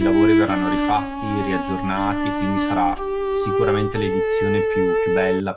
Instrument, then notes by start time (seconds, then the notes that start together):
viola
0.00 E4
0.47 D4
0.95 C#4
1.95 D4
2.97 G4
3.94 A4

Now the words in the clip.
lavori verranno rifatti, riaggiornati, quindi sarà sicuramente l'edizione più, più bella,